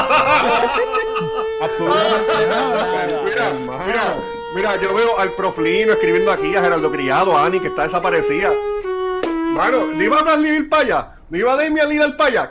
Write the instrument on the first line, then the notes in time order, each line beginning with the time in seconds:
violin
0.00 C5
0.38 A#4
0.77 A4
3.91 A#4
5.55 A4
6.36 G4
6.78 F#4
8.03 G#4
8.83 F#4
9.24 E4
9.62 D#4